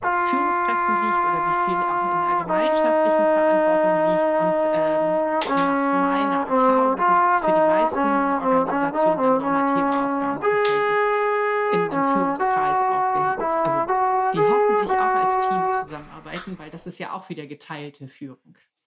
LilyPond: \new Staff \with { instrumentName = "trombone" } { \time 4/4 \tempo 4 = 121 f'1~ | f'4 dis'2.~ | dis'2. cis'4~ | cis'4 c'4 f'4 dis'4 |
cis'4 c'8 cis'8 dis'8 c'8 cis'4~ | cis'4 gis'2. | cis'4 fis'2 e'4 | fis'4 gis'4 fis'2 | }